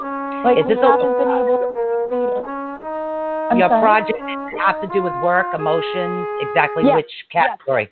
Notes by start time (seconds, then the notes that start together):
0.00 C#4
0.71 B3
1.73 A#3
2.08 B3
2.45 C#4
2.80 D#4
4.18 C#4
4.54 D#4
4.88 F4
5.58 G#4